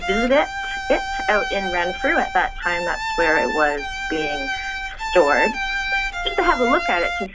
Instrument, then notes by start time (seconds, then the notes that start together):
violin
0.00 F5
0.30 G5
2.61 A5
3.77 G5
4.98 A5
5.53 G5
6.12 F5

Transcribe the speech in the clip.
visited it out in Renfrew. At that time, that's where it was being stored, just to have a look at it to